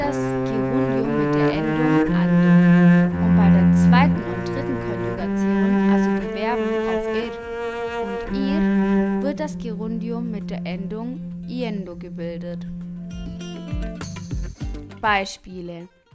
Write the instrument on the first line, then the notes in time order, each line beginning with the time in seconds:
cello
0.01 C3
1.04 D3
1.54 D#3
2.08 F3
3.11 F2
4.14 A#2
5.18 G3
6.21 A3
7.23 A#3
8.28 G3
9.30 F3